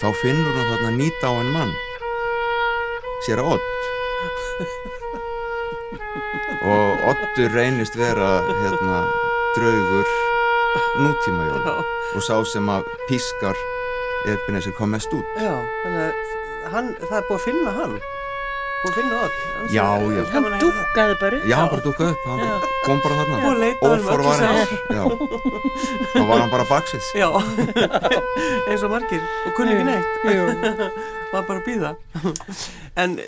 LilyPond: \new Staff \with { instrumentName = "oboe" } { \time 4/4 \tempo 4 = 60 ais'4 b'4 ais'4 b'4~ | b'4 ais'4 gis'2 | ais'1~ | ais'4 b'2 a'4~ |
a'4 b'4 cis''2 | d''2 c''2 | b'4 c''2. | b'4 a'2. | }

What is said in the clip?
þá finnur hann þarna nýta á en mann sér að Ott og Ottur reynist vera hérna draugur nútímajóla Já. og sá sem að pískar Ebenezer kom mest út Já, þannig að hann, það er búið að finna hann. Búið að finna. Hann Já, já. Hann það. dúkkaði bara upp. Já, hann bara dúkkaði upp, hann kom bara þarna Búið að leita að honum öll þessi Óforvarinn, já þá var hann bara baksins Já, eins og margir og kunni ekki neitt. Jú. Var bara að býða. En